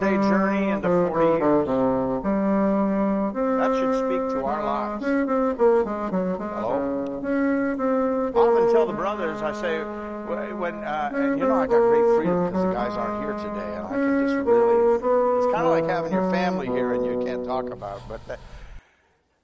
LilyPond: \new Staff \with { instrumentName = "bassoon" } { \time 4/4 \tempo 4 = 108 g4. f8 e8 d8 c4 | g2 c'2 | gis4 cis'8 c'8 ais8 gis8 fis8 gis8 | cis4 cis'4 c'4 ais4 |
gis1 | cis'8 c'8 ais4 f8 fis8 gis4~ | gis4 cis'4 ais4 b4 | e4 fis4 b,2 | }